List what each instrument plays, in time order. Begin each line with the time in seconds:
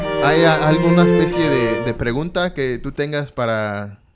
0.00 cello D#3, viola G4, violin A#4 D5
0.35 violin C5
0.67 cello F3, viola F4
0.97 violin A4
1.29 cello A#2, violin A#4 D5